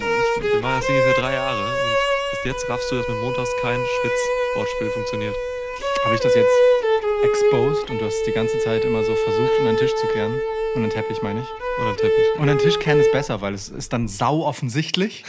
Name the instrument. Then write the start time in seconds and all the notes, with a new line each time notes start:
violin
0.00 A#4
0.41 G#4
0.63 A#4
0.81 C5
1.23 C#5
2.49 B4
5.81 C#5
6.20 B4
6.82 A4
7.01 G#4
7.88 A4
11.59 B4
11.97 A4
12.42 G#4
12.85 A4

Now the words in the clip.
das stimmt. wir machen das Ding jetzt ja drei Jahre und erst jetzt raffst du, dass mit Montags kein Schwitz-Wortspiel funktioniert. Habe ich das jetzt exposed und du hast die ganze Zeit immer so versucht, unter den Tisch zu kehren? Unter den Teppich, meine ich. Und dann Teppich. Unter den Tisch kehren ist besser, weil es ist dann sau offensichtlich.